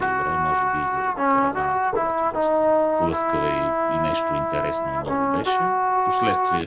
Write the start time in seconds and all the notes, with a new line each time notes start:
0.00 F#4
1.17 C#4
1.54 F#4
1.95 E4
2.34 D#4
3.11 E4
5.08 C#4
5.45 F#4